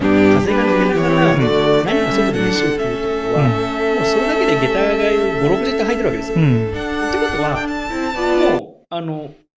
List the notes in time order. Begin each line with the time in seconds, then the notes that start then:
0.00 G2 B3 D4 G4
0.46 G3 D4 G4 B4
0.68 F#3
0.93 E3 E4 C#5
1.38 D3 A3 F#4 D5
1.86 A3 C#4 A4 E5
2.10 G3
2.32 F#3 D4 F#5
2.58 D3
2.76 A3 C#4 E5
6.71 D4 F#5
7.55 G5
7.67 A5
7.89 C4 E4
8.14 B3 F4 D5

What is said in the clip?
風が抜けながら、うん。何か外で飯を食うってことは、うん。もうそれだけで下駄が5、60点入ってるわけですよ。うん。ってことは、もう、あの、